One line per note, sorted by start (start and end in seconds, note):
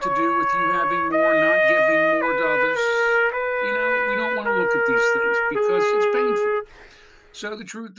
0.00 1.11 C#5
1.11 2.21 D#5
2.21 2.75 B4
2.75 3.31 A#4
3.32 4.43 B4
4.44 5.54 A#4
5.54 6.65 G#4